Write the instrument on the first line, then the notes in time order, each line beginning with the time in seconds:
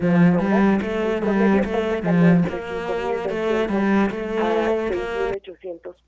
cello
0.00 F3
0.38 G3
0.81 A3
1.22 G3
1.64 A3
2.02 F3
2.48 A#3
3.29 A3
3.68 G3
4.10 A3
4.93 A#3